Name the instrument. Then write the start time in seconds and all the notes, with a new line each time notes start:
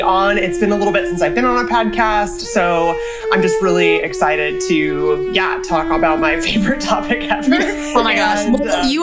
viola
0.01 F4
2.43 A#4
3.21 A4
3.62 G#4
4.06 F#4
5.68 E4
6.51 D4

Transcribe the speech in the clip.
on. It's been a little bit since I've been on a podcast. So I'm just really excited to, yeah, talk about my favorite topic ever. oh my gosh. And, uh, you